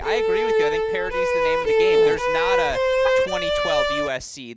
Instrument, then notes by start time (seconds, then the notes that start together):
violin
0.04 A4
1.10 B4
1.65 A4
2.17 B4
2.73 C5
3.27 D5